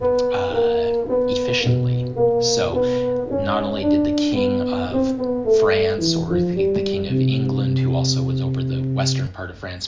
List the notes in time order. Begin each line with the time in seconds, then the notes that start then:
0.00 B3
0.53 A#3
1.09 B3
1.64 B2
2.16 A#3
2.73 B3
3.30 C#4
3.82 D4
4.34 B3
4.92 C4
5.18 B3
5.44 A3
5.98 E3
6.30 F3
6.55 G3
7.09 C3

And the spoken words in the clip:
uh, efficiently. So, not only did the king of France or the, king of England, who also was over the western part of France,